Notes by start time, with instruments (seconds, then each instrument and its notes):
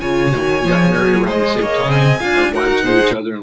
0.00 cello C#3, viola F4, violin C#5 G#5
0.30 cello D#3, viola F#4
0.64 cello F3, viola G#4
0.96 cello F#3
1.26 cello G#3, violin C5 D#5
1.61 cello A#3, violin C#5
1.87 cello C4, violin D#5 G#5
2.19 cello D4, viola F4, violin F5
2.51 cello D#4, viola F#4, violin A#4 F#5
2.83 viola G#4, violin C5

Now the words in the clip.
you know we got married around the same time our wives knew each other and